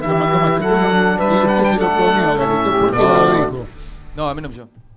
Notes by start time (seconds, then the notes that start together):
0.00 E3 E4 G4 E5
0.58 F#3 A4 F#5
0.88 D4
1.16 G3 B4 E5
1.48 F#5
1.63 G5
1.76 A3 A4 F#5
2.37 A2 C#4 E5
2.67 G4
2.91 D3 A3 D5
2.98 F#4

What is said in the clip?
que lo mandó más temprano y usted se lo comió, Galito. ¿Por qué no, lo dijo? No, a mí no me llegó.